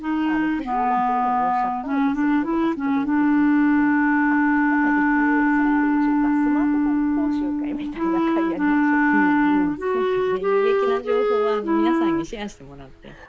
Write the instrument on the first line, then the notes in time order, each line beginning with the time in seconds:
clarinet
0.00 D#4
0.63 B3
1.84 C#4
2.14 D4
2.44 E4
2.76 C#4
3.04 D4
7.95 E4
8.55 D4
9.77 F#4
10.40 G4
11.03 G#4
11.63 E4